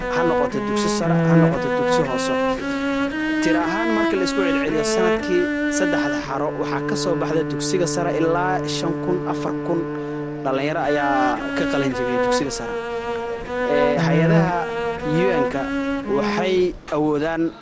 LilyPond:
\new Staff \with { instrumentName = "cello" } { \time 4/4 \tempo 4 = 116 b4 gis4 e4 b4 | c'4 cis'4 dis'4 e'4 | cis'4 a4 d'2 | d1~ |
d1~ | d4 d'4 cis'4 b4 | ais2 b4 e4 | ais4 b4 cis'4 gis4 | }